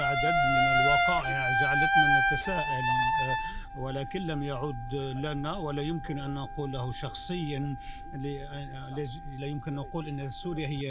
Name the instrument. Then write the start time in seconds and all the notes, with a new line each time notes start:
violin
0.00 F5
1.23 G5
2.44 A5
3.63 G5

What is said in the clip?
عدد من الوقائع جعلتنا نتساءل آه، ولكن لم يعد لنا ولا يمكن أن نقول له شخصيا لا يمكن نقول أن سوريا هي